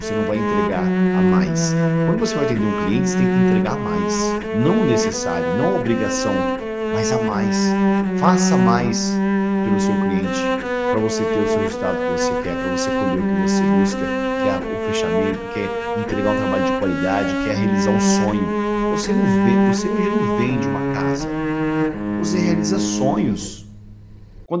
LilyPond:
\new Staff \with { instrumentName = "cello" } { \time 4/4 \tempo 4 = 82 a8 gis8 fis4 e4 a8 gis8 | fis4 gis4 a4 b4 | c'4 a4 g4 fis4 | g2 c'8 b8 a4 |
b4 c'4 g4 c'4 | a4 ais4 c'4 cis'4 | g4 gis4 g4 gis4 | cis4 dis4 gis,2 | }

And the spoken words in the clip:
você não vai entregar a mais. Quando você vai atender um cliente, você tem que entregar a mais. Não necessário, não obrigação, mas a mais. Faça mais pelo seu cliente para você ter o seu resultado que você quer, para você colher o que você busca quer é o fechamento, quer entregar um trabalho de qualidade, quer realizar um sonho. Você não vê, você hoje não vende uma casa. Você realiza sonhos. Quando